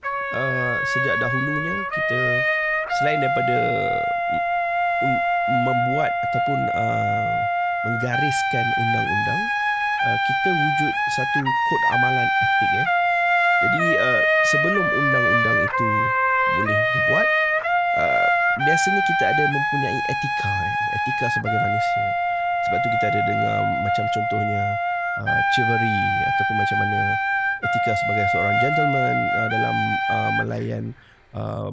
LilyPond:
\new Staff \with { instrumentName = "trumpet" } { \time 4/4 \tempo 4 = 63 cis''2 dis''4 f''4~ | f''1~ | f''8 g''4 gis''4 g''4 gis''8 | ais''8 g''4 f''4 dis''4 d''8~ |
d''8 c''4 dis''4 f''4 g''8~ | g''8 gis''2 f''4.~ | f''2~ f''8 g''4.~ | g''4 f''2 g''4 | }